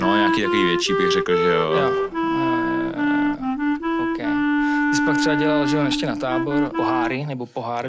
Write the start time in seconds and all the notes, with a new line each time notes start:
0.00 E4
0.41 F4
0.85 G4
1.26 A4
1.67 G4
2.11 E4
2.94 D4
3.38 C4
3.56 D4
3.79 E4
4.20 D4
6.27 E4
6.47 D4
6.70 E4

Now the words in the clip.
No, nějaký takový větší bych řekl, že jo. Jo, jo, jo, jo. OK. Ty jsi pak třeba dělal, že jo, ještě na tábor, poháry, nebo pohár.